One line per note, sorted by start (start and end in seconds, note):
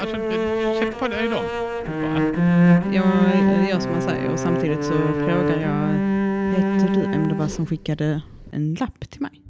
0.00 0.91 A3
0.91 1.85 A#3
1.87 2.34 D#3
2.36 2.81 F3
2.81 3.73 G3
3.73 4.66 C3
4.66 5.60 D3
5.62 7.50 G3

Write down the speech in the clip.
Alltså, sätt på dig dem bara. Jag gör som man säger och samtidigt så frågar jag Vet du vem det var som skickade en lapp till mig?